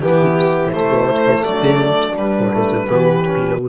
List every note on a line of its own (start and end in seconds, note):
0.00 0.71 E3
0.00 0.73 B3
0.00 1.45 E4
0.00 0.72 G4
0.71 1.42 A3
0.71 2.14 A3
0.71 1.43 C5
1.43 2.16 F#3
1.43 2.90 D4
1.43 2.15 D5
2.14 2.50 G3
2.14 2.87 G3
2.14 3.59 B4
2.52 2.87 A3
2.88 3.59 E3
2.88 3.24 B3
2.88 3.59 G4
3.24 3.59 C#4